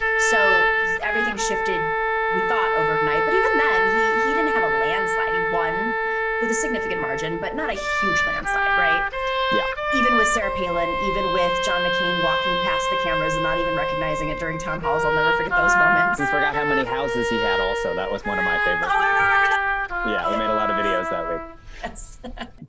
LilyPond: \new Staff \with { instrumentName = "oboe" } { \time 4/4 \tempo 4 = 89 a'4. gis'8 a'2~ | a'1~ | a'2.~ a'8 d''8~ | d''8 g'4 c''4 d''4 c''8~ |
c''1~ | c''2 ais'4 f'4 | g'8 a'8 ais'2 gis'4 | g'4. f'8 e'2 | }